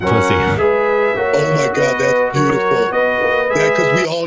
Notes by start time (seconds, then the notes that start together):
0.00 F#3 C#4 A#4 F#5
0.56 G#3 G#4 B4 E5
1.15 A#3 F#4 C#5
1.73 B3 B4 D#5
2.32 F#3 A#4 C#5
2.91 B3 B4 D#5
3.21 A#3
3.48 G#3 G#4 E5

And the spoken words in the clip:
pussy. Oh my god, that's beautiful. That because we all